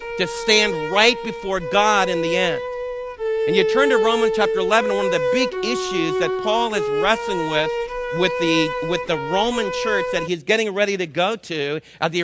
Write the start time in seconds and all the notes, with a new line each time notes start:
0.00 A#4
1.59 B4
3.17 A4
4.74 B4
5.51 F#4
6.70 G#4
7.11 A#4
7.88 B4
9.08 A#4
9.50 B4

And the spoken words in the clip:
to stand right before God in the end. And you turn to Romans chapter 11, one of the big issues that Paul is wrestling with with the, with the Roman church that he's getting ready to go to as he